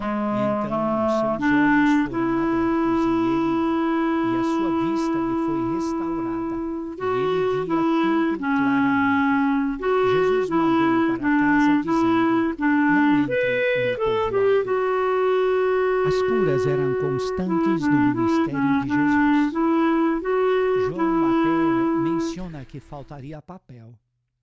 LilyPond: \new Staff \with { instrumentName = "clarinet" } { \time 4/4 \tempo 4 = 86 gis4 a4 d'4 e'4~ | e'1~ | e'2 fis'4 e'4 | cis'2 fis'4 e'4 |
d'4 e'4 d'4 b'4 | a'8 g'8 fis'2.~ | fis'4 e'8 d'8 e'8 cis'8 d'4 | e'4 fis'4 e'2 | }